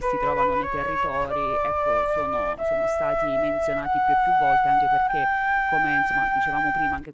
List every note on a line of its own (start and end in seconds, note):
0.01 0.62 B4
0.62 1.26 C#5
1.29 2.56 D5
2.57 3.83 E5
3.83 5.08 F#5
5.08 6.99 G5